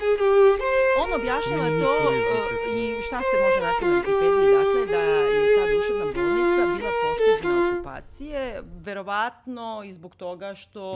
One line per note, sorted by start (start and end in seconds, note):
0.00 0.18 G#4
0.18 0.59 G4
0.59 1.02 C5
1.03 3.16 A#4
3.19 3.60 C5
3.60 3.82 A#4
3.82 4.03 F4
4.05 4.87 G4
4.87 6.14 G#4
6.15 6.79 F4
6.80 7.18 A#4
7.18 7.39 A4
7.43 7.85 F4